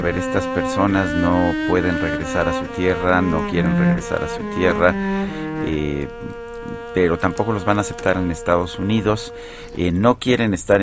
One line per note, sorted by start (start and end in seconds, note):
0.00 0.88 C4
0.91 1.32 D4
1.32 1.76 D#4
1.78 2.21 D4
2.21 2.65 C4
2.65 3.09 A#3
3.09 3.53 G#3
3.54 3.98 F3
3.98 4.40 A#3
4.40 4.84 G#3
4.84 5.27 G3
5.27 5.72 D#3
5.75 9.72 A#3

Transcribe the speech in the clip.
ver, estas personas no pueden regresar a su tierra, no quieren regresar a su tierra, eh, pero tampoco los van a aceptar en Estados Unidos. Eh, no quieren estar